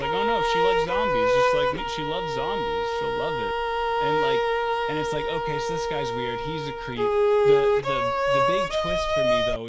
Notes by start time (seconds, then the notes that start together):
0.00 A#4
0.87 B4
1.77 A#4
6.96 G#4
7.83 C#5
8.70 D#5